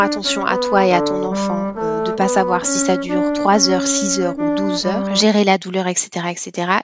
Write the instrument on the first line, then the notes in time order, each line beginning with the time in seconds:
bassoon
0.00 D4
0.24 C#4
0.47 B3
0.89 D3
1.29 G3
1.74 A3
2.17 B3
2.62 C#4
3.08 D4
3.49 C#4
4.36 D4
4.82 G3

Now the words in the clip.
attention à toi et à ton enfant, euh, de pas savoir si ça dure 3 heures 6 heures ou 12 heures, gérer la douleur, etc., etc.